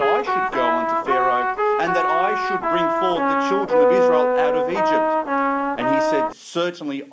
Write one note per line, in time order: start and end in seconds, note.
0.00 0.25 G#4
0.26 0.53 F#4
0.53 1.06 E4
1.07 1.57 F#4
1.57 1.83 G#4
1.86 2.62 F#4
2.62 3.14 E4
3.15 3.68 C#4
3.69 4.74 B3
4.75 5.26 D#4
5.26 5.78 C#4
5.79 6.31 D#4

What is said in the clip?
I should go unto Pharaoh, and that I should bring forth the children of Israel out of Egypt. And he said, Certainly